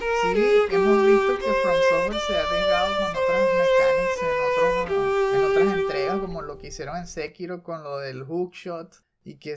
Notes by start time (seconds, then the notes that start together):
0.00 A#4
0.34 G#4
0.69 G4
1.40 C5
2.12 D5
3.14 C5
4.16 B4
4.87 G4